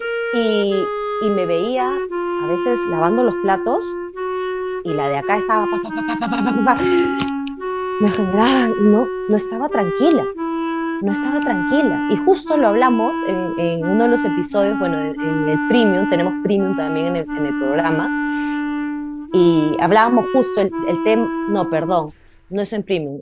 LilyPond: \new Staff \with { instrumentName = "clarinet" } { \time 4/4 \tempo 4 = 87 ais'4 gis'4. fis'8 f'4~ | f'2 fis'4 gis'8 fis'8 | f'8 dis'8 cis'2 fis'4~ | fis'2 g'4 e'4 |
d'2 e'2 | d'4 cis'4 d'2 | cis'4 d'2. | e'4 fis'4 e'2 | }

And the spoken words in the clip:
Y, y me veía a veces lavando los platos y la de acá estaba pa, pa, pa, me generaba y no, no estaba tranquila, no estaba tranquila. Y justo lo hablamos en, uno de los episodios, bueno, en, el premium, tenemos premium también en el, en el programa, y hablábamos justo el, el tema, no, perdón, no es en premium,